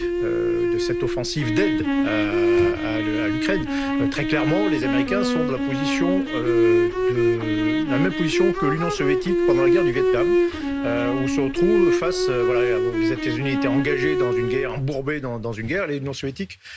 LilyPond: \new Staff \with { instrumentName = "viola" } { \time 4/4 \tempo 4 = 130 f'2. dis'4 | cis'8 dis'8 f'4 dis'2 | cis'4 dis'4. cis'8 b4 | cis'4. dis'8 f'4 fis'8 f'8 |
dis'4 cis'8 dis'8 f'8 g'8 gis'8 fis'8 | f'4. fis'8 f'8. dis'16 cis'4~ | cis'4 f'4 fis'2 | e'8 dis'8 cis'4 fis'2 | }